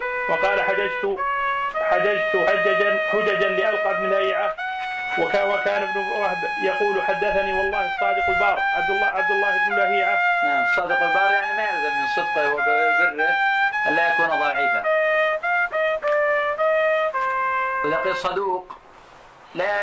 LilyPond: \new Staff \with { instrumentName = "trumpet" } { \time 4/4 \tempo 4 = 105 b'2 cis''4 dis''4~ | dis''1 | fis''2 gis''2~ | gis''4. g''8 f''4 g''4 |
gis''4 f''2 g''4 | gis''2 f''4 g''4 | gis''4 g''8 f''8 dis''4 f''8 dis''8 | d''4 dis''4 c''2 | }